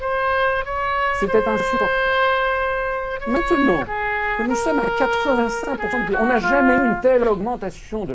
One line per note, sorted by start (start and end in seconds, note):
0.00 0.65 C5
0.65 1.27 C#5
1.27 3.20 C5
3.20 3.84 C#5
3.87 4.49 G#4
4.49 5.78 A#4
5.78 6.10 G#4
6.12 6.40 F#4
6.40 7.05 F4